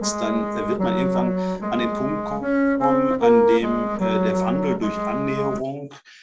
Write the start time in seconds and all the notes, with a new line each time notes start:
0.00 G#3
0.77 F#3
1.60 G#3
2.40 C#4
2.78 C4
3.20 A#3
3.61 G#3
3.99 F#3
4.80 G#3